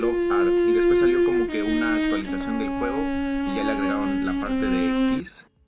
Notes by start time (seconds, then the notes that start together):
0.00 F4
1.48 D#4
2.26 C#4
4.45 C4